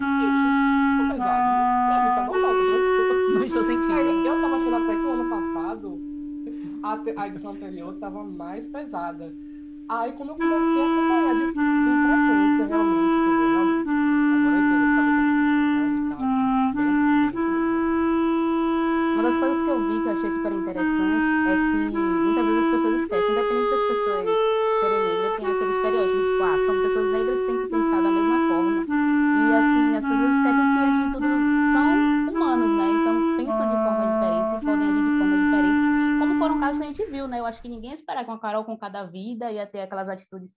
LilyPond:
\new Staff \with { instrumentName = "clarinet" } { \time 4/4 \tempo 4 = 52 cis'4 b4 fis'4 e'4~ | e'4 d'2.~ | d'4 e'4 d'4 e'4 | d'2 c'8 d'8 e'4~ |
e'2 dis'4 e'4 | gis'4 a'4 fis'2 | e'4 d'4 cis'4 d'4 | e'4 a4 d'2 | }